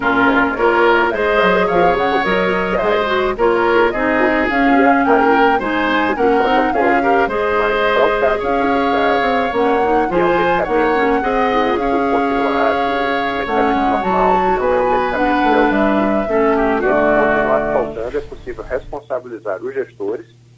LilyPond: <<
  \new Staff \with { instrumentName = "flute" } { \time 4/4 \tempo 4 = 107 ais'4 cis''4 dis''4 f''8 fis''8 | dis''2 cis''4 dis''4 | f''4 g''4 gis''4 fis''4 | f''4 dis''2 f''4~ |
f''4 fis''4 gis''4 fis''4~ | fis''4 f''2. | fis''4 a''4 gis''4 fis''4 | e''2 d''2 | }
  \new Staff \with { instrumentName = "oboe" } { \time 4/4 f'4 ais'4 c''4 cis''4~ | cis''4 c''4 ais'4 gis'4~ | gis'4 ais'4 c''4 ais'4 | gis'8 ais'8 c''2 cis''4~ |
cis''2 c''4 cis''4 | dis''4 cis''2.~ | cis''2 b'2~ | b'4 a'8 g'8 fis'2 | }
  \new Staff \with { instrumentName = "clarinet" } { \time 4/4 cis'4 f'4 gis'2 | ais'4 gis'8 fis'8 f'4 dis'4 | cis'2 dis'4 cis'8 dis'8 | f'8 g'8 gis'2.~ |
gis'4 cis'8 dis'8 f'4 dis'8 cis'8 | gis'1 | cis'4 fis'2 d'4~ | d'4 cis'4 a2 | }
  \new Staff \with { instrumentName = "bassoon" } { \time 4/4 ais,4 ais4 gis8 fis8 f8 cis8 | fis4 gis4 ais4 c'4 | cis'4 ais4 gis4 ais8 c'8 | cis'4 gis2 cis'4~ |
cis'8 c'8 ais4 f4 ais4 | c'4 cis'2. | a8 gis8 fis4 b4. a8 | g4 a4 d2 | }
>>